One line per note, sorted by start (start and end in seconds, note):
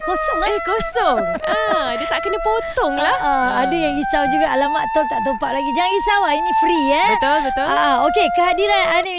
0.00 0.46 D#5
0.46 0.92 E5
0.92 1.14 F#5
1.14 1.37 E5
1.39 1.83 D#5
1.83 2.75 E5
2.77 4.01 F#5
4.01 4.47 G5
4.48 5.40 A5
5.40 6.29 A#5
6.29 6.74 A5
6.74 7.20 A#5
7.20 7.43 A5
7.43 7.66 G5
7.68 8.58 F5
8.58 9.04 E5